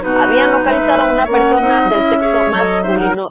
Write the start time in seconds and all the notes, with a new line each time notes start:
0.00 B2 D#4 F#4 B4
0.64 G#3 B4 E5
1.24 A#3 C#4 C#5 F#5
1.56 C4 D#4 D#5
1.89 C#4 E4 E5
2.20 G#4 C#5
2.52 F#3 A4 D#5
2.82 D#4 C5 E5
2.97 A#4 F#5